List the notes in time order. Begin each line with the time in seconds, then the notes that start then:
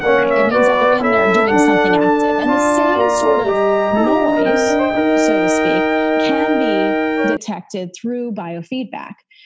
0.00 A#3 C#4 C#5 F#5
0.29 E5
0.50 B3 F#4 B4 D5
0.99 C#4 E4 A4 E5
1.47 D4 F#5
2.00 A5
2.45 F4 D5
2.95 A#3 A#5
3.21 A3
3.43 G3 G4 D#5
3.95 D#4 A4
4.04 G4
4.19 D4
4.35 A#4
4.43 C4 G5
4.67 D4
4.79 C5
4.94 D#4 A#4
7.16 C#5